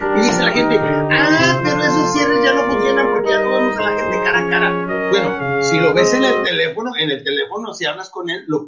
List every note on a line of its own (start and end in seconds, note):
0.00 0.28 G3
0.00 0.52 D4
0.00 1.63 G4
0.00 1.07 A#4
0.29 0.53 F3
0.53 0.80 D#3
0.53 1.35 D#4
0.82 1.09 D3
1.09 1.36 D#3
1.09 2.14 C5
1.37 1.60 C3
1.37 1.62 C4
1.60 2.14 F3
1.60 3.23 F4
1.60 2.17 A4
2.14 2.68 A#3
2.14 3.79 A#4
2.14 3.22 D5
2.70 3.22 G#3
3.22 3.76 G3
3.22 4.31 D#4
3.22 3.78 D#5
3.78 4.06 G#3
3.78 4.87 G#4
3.78 4.32 C5
4.06 4.33 F#3
4.32 4.87 F3
4.32 5.94 C#4
4.32 4.86 C#5
4.87 5.41 F#3
4.87 5.37 A#4
4.87 5.14 D#5
5.14 5.27 F5
5.27 5.40 F#5
5.37 5.94 C#3
5.37 6.18 G#4
5.37 5.94 F5
5.94 6.47 G#3
5.94 6.47 C4
5.94 6.47 D#5
6.20 6.47 F#4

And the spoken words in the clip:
Y dice la gente, ah, pero esos cierres ya no funcionan porque ya no vemos a la gente cara a cara. Bueno, si lo ves en el teléfono, en el teléfono, si hablas con él, lo